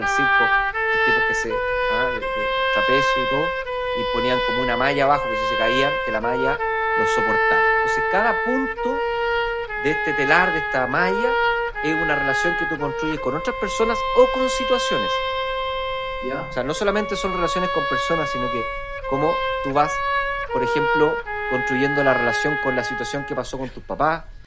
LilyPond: \new Staff \with { instrumentName = "oboe" } { \time 4/4 \tempo 4 = 82 g'4 a'4 b'4 c''4~ | c''4 b'2 c''4~ | c''8 ais'8 a'2. | ais'4~ ais'16 gis'4.~ gis'16 ais'4 |
gis'4. ais'8 c''2~ | c''2. cis''4~ | cis''2 c''4 cis''4 | ais'4 gis'2. | }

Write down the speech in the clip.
al circo, estos tipos que se, ah, de, los trapecios y todo, y ponían como una malla abajo, que si se caían, que la malla los soportara. Entonces, cada punto de este telar, de esta malla, es una relación que tú construyes con otras personas o con situaciones. O sea, no solamente son relaciones con personas, sino que cómo tú vas, por ejemplo, construyendo la relación con la situación que pasó con tus papás,